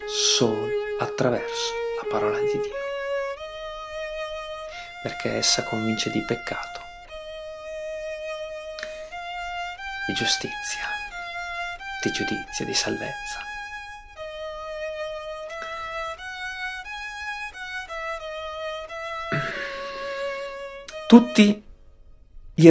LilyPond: \new Staff \with { instrumentName = "violin" } { \time 4/4 \tempo 4 = 89 gis'2 ais'4 gis'4 | cis''4 dis''2 f''4~ | f''2~ f''8 dis''4.~ | dis''4. f''4 g''4 gis''8~ |
gis''8 f''4 g''4 gis''4.~ | gis''4 dis''2 e''4 | fis''4 gis''4 fis''8 e''8 dis''4 | e''4 cis''2 dis''4 | }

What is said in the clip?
solo attraverso la parola di Dio, perché essa convince di peccato, di giustizia, di giudizio, di salvezza. Tutti gli